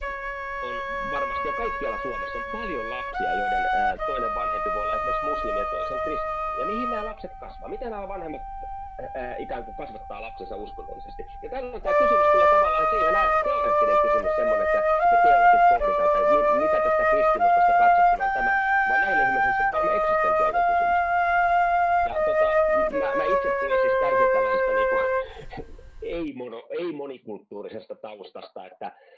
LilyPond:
\new Staff \with { instrumentName = "flute" } { \time 4/4 \tempo 4 = 76 cis''1 | fis''4 dis''2.~ | dis''4 g''2.~ | g''2. d''4 |
dis''4 d''4 dis''4 f''4 | d''4 dis''4 f''4 g''4~ | g''4 dis''4 f''2 | dis''4 cis''4 c''2 | }